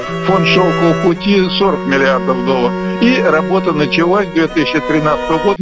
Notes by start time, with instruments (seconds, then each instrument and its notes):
0.00 viola G4, violin C#5 E5
0.07 cello E3
1.12 cello F#3, viola F#4, violin A#4 C#5
4.46 cello B3, violin B4 D#5
5.02 violin A#4